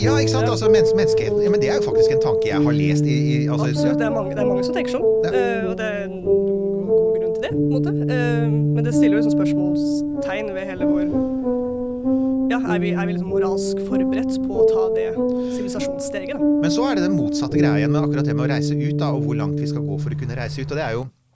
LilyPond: \new Staff \with { instrumentName = "tuba" } { \time 4/4 \tempo 4 = 96 a,4 a4 gis4 a4 | d2 d'8 cis'8 b4 | a8 g8 fis4 g4 a4 | d2~ d16 d'4.~ d'16~ |
d'16 cis'4 d'8 c'8 b4 c'8.~ | c'16 f4 g4 c'4 a8.~ | a16 b4 cis'4 d'4.~ d'16 | d1 | }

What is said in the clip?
Ja, ikke sant? Altså, mennes menneskeheten ja, Men det er jo faktisk en tanke jeg har lest i, i altså, Absolutt, det er, mange, det er mange som tenker sånn, Ja. Uh, og det er en god, god grunn til det. Eh, men det stiller jo liksom spørsmålstegn ved hele vår ja, Er vi, er vi liksom moralsk forberedt på å ta det sivilisasjonssteget? Men så er det den motsatte greia igjen med akkurat det med å reise ut, da, og hvor langt vi skal gå for å kunne reise ut. og Det er jo,